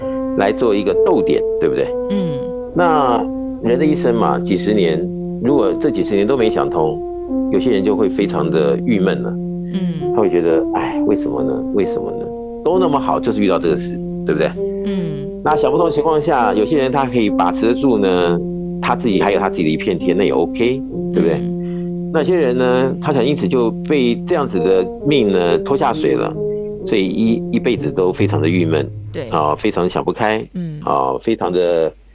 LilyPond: \new Staff \with { instrumentName = "tuba" } { \time 4/4 \tempo 4 = 66 c'4 a4 b4 c'4 | f2 e'4 f'4 | c'4 f2 f'8 e'8 | d'8 c'8 ais4 c'4 f4 |
g4 a4 b4 c'4 | f4 g4 c'4 f4~ | f2. ais8 gis8 | g8 dis8 gis8 fis8 f8 cis8 gis,4 | }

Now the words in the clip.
来做一个逗点，对不对？嗯，那人的一生嘛，几十年，如果这几十年都没想通，有些人就会非常的郁闷了。嗯，他会觉得，哎，为什么呢？为什么呢？都那么好，就是遇到这个事，对不对？嗯，那想不通情况下，有些人他可以把持得住呢，他自己还有他自己的一片天，那也 OK，对不对？嗯那些人呢，他可能因此就被这样子的命呢拖下水了，所以一一辈子都非常的郁闷，对啊，非常想不开，嗯啊，非常的